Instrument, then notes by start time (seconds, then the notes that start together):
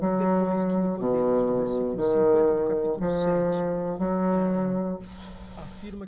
bassoon
0.00 F#3
0.99 B2
1.96 D#3
3.00 F3
3.98 F#3